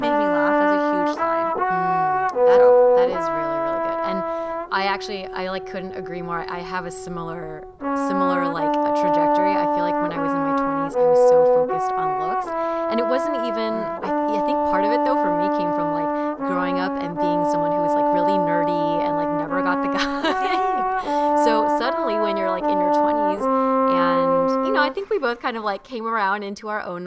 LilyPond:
\new Staff \with { instrumentName = "trombone" } { \time 4/4 \tempo 4 = 77 d'4. e'8 fis'4 b4 | e'2 fis'2~ | fis'2 cis'4 d'4~ | d'4 cis'4 b4 fis'4 |
e'2 d'2~ | d'4 cis'4 d'2~ | d'4 cis'4 fis'4 d'4 | e'4 d'4 c'2 | }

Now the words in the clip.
make me laugh, that's a huge sign. Mm, that's So- that is really really good. And I actually I like couldn't agree more. I have a similar similar like a trajectory. I feel like when I was in my 20s, I was so focused on looks. And it wasn't even mm. I th- I think part of it though for me came from like growing up and being someone who was like really nerdy and like never got the guy. so suddenly when you're like in your 20s and you know, I think we both kind of like came around into our own